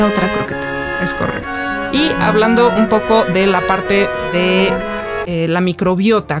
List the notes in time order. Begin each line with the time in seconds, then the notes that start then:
0.00 G#3 G#4 C5 D#5
0.44 C#3 F4 G#4 C#5
0.97 C#4
1.18 B3 D#4
1.41 A#3 C#4 C#5 F#5
1.69 G#3
1.93 F#3 B4 G#5
2.16 F3
2.39 F#3 F#4 A#4 F#5
2.64 E5
2.87 B3 B4 D#5
3.35 A#3 C#5
3.82 B3 B4 D#5
4.10 A#3
4.32 G#3 B3 E5
4.54 F#3 A#4
4.78 G#3 G#4 B4
5.03 A#3 C#5